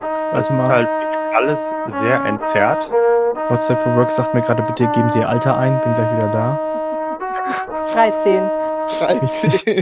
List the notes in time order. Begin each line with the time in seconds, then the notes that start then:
0.02 D#4
1.91 C#4
2.40 D#4
2.90 A#3
3.35 D#4
4.80 D4
5.29 D#4
7.20 F#4
7.70 D#4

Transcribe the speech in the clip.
das ist halt wirklich alles sehr entzerrt. Safe for Work sagt mir gerade, bitte geben Sie Ihr Alter ein, bin gleich wieder da. 13.